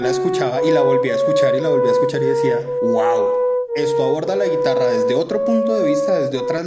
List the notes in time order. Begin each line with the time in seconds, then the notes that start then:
0.00 F#4
0.54 B4
1.06 C#5
1.58 B4
2.11 A#4
2.64 B4
3.68 A#4
4.23 B4
5.27 C#5
6.33 B4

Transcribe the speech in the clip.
la escuchaba y la volví a escuchar y la volví a escuchar y decía, wow, esto aborda la guitarra desde otro punto de vista, desde otras